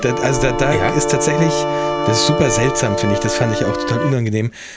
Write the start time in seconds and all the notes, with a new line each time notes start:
0.00 D3 F4 A4 D5
3.10 D4
3.61 B4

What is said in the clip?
also da, da ja? ist tatsächlich, das ist super seltsam, finde ich. Das fand ich auch total unangenehm,